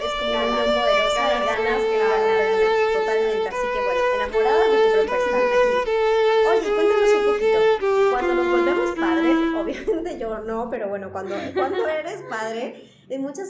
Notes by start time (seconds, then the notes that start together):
0.00 D5
1.55 A4
3.50 B4
4.32 A4
5.07 B4
5.85 A4
6.63 G#4
7.40 A4
7.80 G4
8.21 F4
8.95 E4